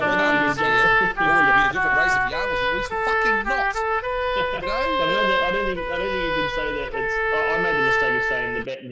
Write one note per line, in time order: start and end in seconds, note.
0.00 0.55 D4
0.56 1.14 A4
1.15 1.73 G4
1.73 2.31 F#4
2.31 2.88 B4
2.90 3.45 A4
3.45 3.73 G4
3.74 4.02 A4
4.02 4.60 B4
4.61 5.75 C5
5.75 6.91 B4
6.92 8.65 A4